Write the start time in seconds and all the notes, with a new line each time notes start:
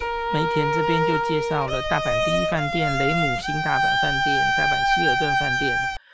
0.00 A#4
1.68 D#5
2.57 F5
3.42 G5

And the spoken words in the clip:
梅田这边就介绍了大阪第一饭店、雷姆新大阪饭店、大阪希尔顿饭店。